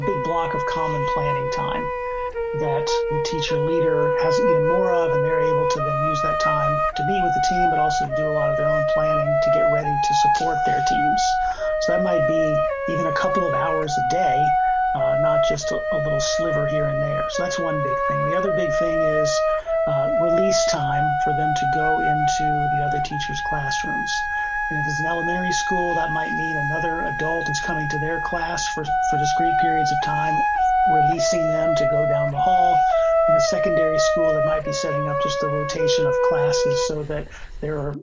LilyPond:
\new Staff \with { instrumentName = "flute" } { \time 4/4 \tempo 4 = 52 b'2 ais'4 b'4~ | b'4 dis''4 fis''4 dis''4 | e''8 gis''8 fis''4 dis''4 cis''4 | fis''4 e''8 dis''4. cis''4 |
dis''4 e''4 fis''2 | gis''1~ | gis''4 fis''4 gis''8 fis''8 e''4 | fis''8 e''8 dis''4 cis''4 b'4 | }